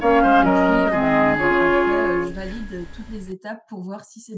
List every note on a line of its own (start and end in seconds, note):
0.00 0.23 A#3
0.00 0.91 C#4
0.00 0.22 C#5
0.00 0.43 F5
0.22 0.44 G#3
0.22 0.44 C5
0.43 0.90 F#3
0.43 0.90 A#4
0.43 1.36 D#5
0.91 1.37 G#3
0.91 1.37 C4
0.91 2.29 G#4
1.38 2.32 C#3
1.38 2.30 F4
1.38 2.30 C#5